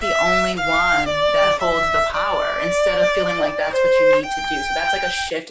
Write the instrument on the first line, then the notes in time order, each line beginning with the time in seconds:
violin
0.01 E5
0.56 F5
1.05 D5
1.59 E5
2.13 D5
3.72 C5
4.23 G5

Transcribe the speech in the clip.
the only one that holds the power instead of feeling like that's what you need to do. So that's like a shift